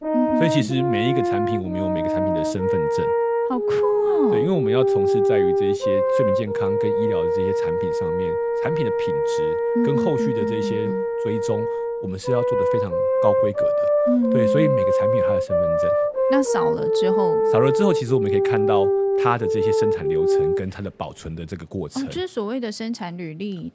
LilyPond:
\new Staff \with { instrumentName = "horn" } { \time 4/4 \tempo 4 = 93 dis'4 f'4. dis'4. | ais'4. gis'4. g'4~ | g'4 c''4 ais'2~ | ais'1~ |
ais'2. b'4 | c''4 d''4 c''2 | d''4 c''8 ais'8 a'2 | g'2 a'4 g'4 | }